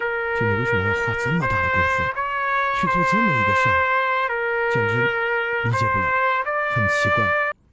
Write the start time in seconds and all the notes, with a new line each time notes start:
0.00 A#4
1.41 C5
2.15 C#5
2.86 C5
4.28 A#4
5.72 C5
6.45 D5